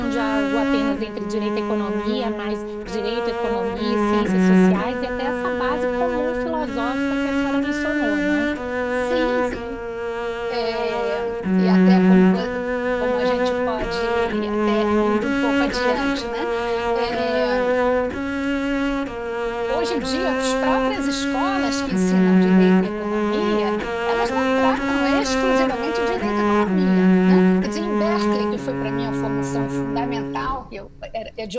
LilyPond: \new Staff \with { instrumentName = "cello" } { \time 4/4 \tempo 4 = 63 cis'4 gis2 ais4 | gis8 fis8 b2 cis'4 | d'4 b4 ais2 | fis4 b4. ais8 gis4 |
cis'8 b16 cis'16 ais4 b4 cis'4 | ais4 c'4 cis'4 fis4 | gis4 ais8 c'8 cis'8 c'8 ais8 gis8 | fis4 gis4 cis2 | }